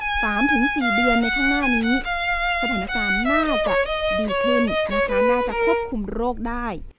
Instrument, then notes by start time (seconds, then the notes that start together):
violin
0.00 G#5
0.80 F5
1.21 F#5
1.61 G#5
1.82 F#5
2.04 F5
2.88 F#5
3.25 E5
3.46 D#5
3.66 C#5
3.85 D#5
4.28 C#5
4.67 D#5
4.90 C#5
5.08 B4
5.50 A#4